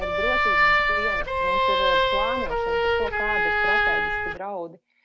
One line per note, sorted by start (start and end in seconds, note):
0.00 1.24 D5
1.26 2.49 C5
2.49 3.10 A#4
3.10 4.34 G#4